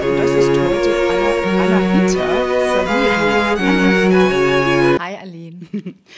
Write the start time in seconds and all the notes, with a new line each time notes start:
0.00 C#3 F4 G#4 C#5
0.71 A#3 A#4
1.44 F#3 F#4
2.13 B3 B4 D#5
2.85 G#3 G#4 F5
3.55 F#3 C#4 A#4 F#5
3.92 F#4
4.10 B4 G#5
4.29 C#3 C#5
4.64 F4
4.81 B4